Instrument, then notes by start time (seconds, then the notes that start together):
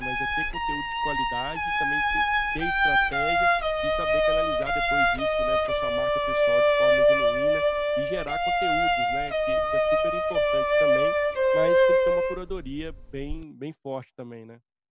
violin
0.00 G#5
0.53 A#5
1.55 G#5
2.59 G5
3.11 F5
3.61 D#5
4.66 F5
5.18 D#5
5.68 D5
8.28 F5
9.30 D#5
10.34 D5
11.35 C5